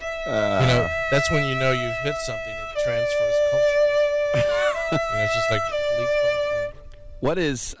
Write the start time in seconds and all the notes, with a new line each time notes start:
0.00 E5
2.75 D5
4.74 E5
5.71 D5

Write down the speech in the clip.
you know, that's when you know you've hit something. It transfers cultures. you know, it's just like leapfrog. You know, What is